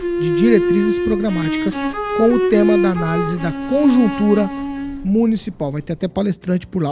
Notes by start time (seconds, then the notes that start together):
0.00 F4
1.29 D#4
1.72 C#4
1.93 G#4
2.30 F#4
2.51 F4
2.94 G#4
3.36 C#4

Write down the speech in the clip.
de diretrizes programáticas com o tema da análise da conjuntura municipal. Vai ter até palestrante por lá.